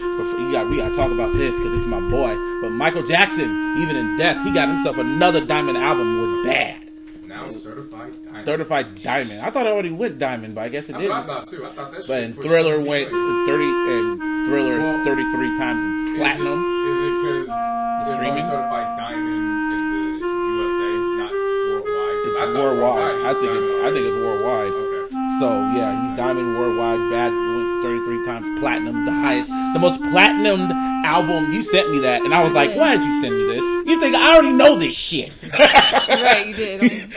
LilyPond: \new Staff \with { instrumentName = "clarinet" } { \time 4/4 \tempo 4 = 55 f'2. dis'4 | cis'8 dis'8 f'4 dis'2~ | dis'1 | f'4 dis'2 f'4 |
ais4. dis'4 f'4 g'8 | gis'4 g'2 c'4 | f'2 dis'8 d'8 c'8 d'8 | c'8 dis'8 gis'8 f'8 d'8 g'16 f'16 e'4 | }